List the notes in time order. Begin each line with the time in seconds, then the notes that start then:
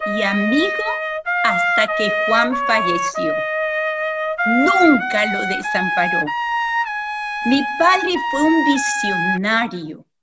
0.00 D#5
1.25 F5
1.87 D#5
2.51 C#5
3.14 D#5
4.37 F5
4.99 F#5
5.62 G#5
6.26 A#5
6.85 G#5
8.14 A#5
8.75 G#5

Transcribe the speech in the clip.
y amigo hasta que Juan falleció. nunca lo desamparó. Mi padre fue un visionario